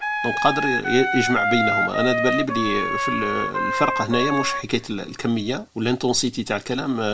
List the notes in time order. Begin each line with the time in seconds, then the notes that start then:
0.00 G#5
0.83 F#5
1.35 F5
1.92 D#5
2.48 C#5
3.53 C5
4.10 C#5